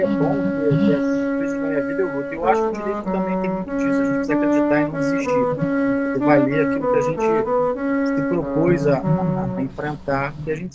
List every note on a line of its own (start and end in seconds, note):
0.00 2.37 C#4
2.41 2.71 A3
2.71 3.03 G#3
3.04 3.65 F#3
3.65 4.27 C#4
4.27 4.90 D4
4.92 5.23 C#4
5.23 5.55 B3
5.56 6.18 C#4
6.18 6.48 D4
6.48 6.80 C#4
6.80 7.11 B3
7.16 7.43 A3
7.43 7.74 B3
7.74 8.37 C#4
8.40 9.01 C#3
9.01 9.65 F#3